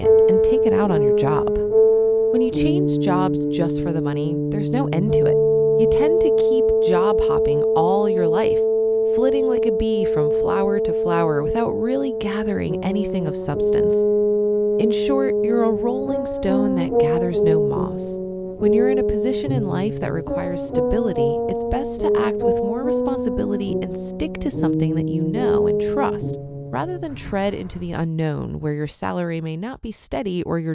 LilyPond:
\new Staff \with { instrumentName = "tuba" } { \time 4/4 \tempo 4 = 71 a4 gis4 a4 d4~ | d2 a2~ | a1~ | a2. fis4 |
gis2. cis'8 c'8 | ais8 gis8 fis4 gis4 cis4 | cis'8 b8 ais4 gis8 ais8 b4 | fis4 dis4 gis4 cis4 | }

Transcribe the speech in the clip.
it and take it out on your job. When you change jobs just for the money, there's no end to it. You tend to keep job hopping all your life, flitting like a bee from flower to flower without really gathering anything of substance. In short, you're a rolling stone that gathers no moss. When you're in a position in life that requires stability, it's best to act with more responsibility and stick to something that you know and trust, rather than tread into the unknown where your salary may not be steady or your